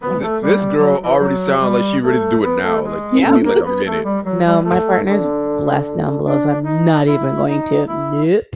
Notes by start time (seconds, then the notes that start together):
0.01 B3
0.22 A3
0.41 G3
0.78 F#3
1.02 E3
1.19 F#3
1.60 G3
2.02 A3
2.42 B3
2.62 A3
2.84 G#3
3.21 A3
3.44 A#3
3.64 B3
3.86 A3
4.03 G3
4.24 F#3
4.45 G3
4.63 A3
5.05 D3
6.24 D4
6.63 D#4
7.07 E4
7.47 D#4
7.87 E4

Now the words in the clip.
mm, mm. Th- This girl already sounds like she ready to do it now. Like she need like a minute. No, my partner's blessed down below, so I'm not even going to. Nope.